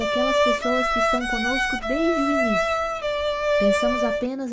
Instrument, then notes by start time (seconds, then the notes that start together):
violin
0.00 D5
0.60 E5
1.20 F#5
1.82 E5
3.01 D5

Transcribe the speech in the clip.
aquelas pessoas que estão conosco desde o início. Pensamos apenas